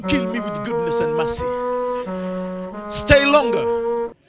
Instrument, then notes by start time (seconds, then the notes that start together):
bassoon
0.02 F#3
0.34 G#3
0.68 A#3
1.36 B3
2.05 F#3
2.71 G#3
3.39 A#3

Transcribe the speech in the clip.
kill me with goodness and mercy. Stay longer.